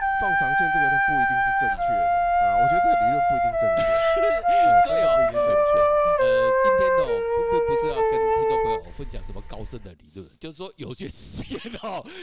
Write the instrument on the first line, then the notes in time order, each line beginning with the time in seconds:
flute
0.00 G5
1.77 F5
3.52 E5
4.42 F5
4.87 E5
5.32 D5
6.17 C5
7.06 A#4
7.95 A4